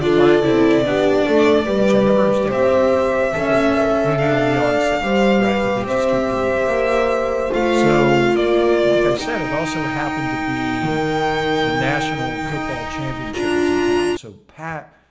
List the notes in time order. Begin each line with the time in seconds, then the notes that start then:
0.00 D4 F4 A4 D5
0.42 C4 E4
0.84 B3 D4 G4
1.27 A3 A4
1.65 G3 G4 B4
2.48 C4 C5 E5
3.33 C#4 A4 E5
4.17 D4 F5
4.59 D5
5.01 G3 G4 C5
5.43 B4
5.83 C4 C5 E5
6.66 A#3
7.50 A3 F4 F5
8.34 A#3 A#4 D5
9.17 D#4 G5
10.82 D#3
12.51 D#4
13.33 D4 F4 A#5